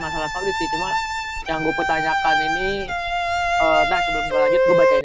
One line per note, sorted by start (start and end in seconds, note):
0.00 1.43 A5
1.45 2.87 G5
2.87 4.30 F5
4.30 5.01 C5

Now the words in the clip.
masalah solid sih cuma yang gue pertanyakan ini eh nah sebelum gue lanjut gue bacain